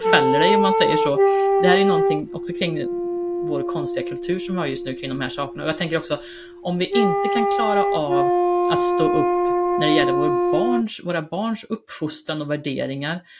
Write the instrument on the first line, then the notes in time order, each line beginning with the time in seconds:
saxophone
0.00 A4
1.11 G4
2.21 F4
6.88 G4
8.04 F4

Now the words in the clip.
fäller dig om man säger så. Det här är någonting också kring vår konstiga kultur som vi har just nu kring de här sakerna. Och jag tänker också, om vi inte kan klara av att stå upp när det gäller vår barns, våra barns uppfostran och värderingar,